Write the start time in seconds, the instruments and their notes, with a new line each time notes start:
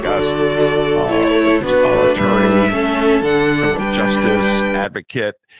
0.00 cello D3, viola F#4, violin A4 D5
1.08 cello A3, viola E4, violin C#5
1.61 cello B3, viola D4, violin F#4 B4
1.92 cello A3
2.15 cello G3, violin B4 E5
2.69 cello A3, viola C#4, violin A4
3.21 cello D3, viola D4, violin F#5
3.77 cello G3, violin B4 G5